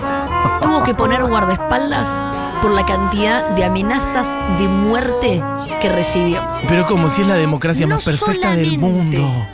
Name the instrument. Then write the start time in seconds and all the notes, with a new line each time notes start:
trombone
0.00 C#4
0.30 F4
0.63 F#4
0.96 C4
1.28 F4
1.58 D#4
1.91 C#4
2.53 F4
3.18 D#4
3.80 C#4
5.05 B3
5.37 C#4
5.68 D#4
6.30 E4
6.65 D#4
6.93 C#4